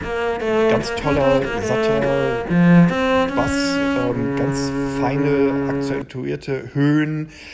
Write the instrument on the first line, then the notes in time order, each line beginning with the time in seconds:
cello
0.03 A#3
0.40 A3
0.81 A#3
1.03 C#4
1.21 C4
1.44 A#3
1.61 A3
2.04 A#3
2.49 F3
2.89 C4
3.29 C#4
4.11 C#3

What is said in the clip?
ganz toller, satter Bass, ähm, ganz feine, akzentuierte Höhen.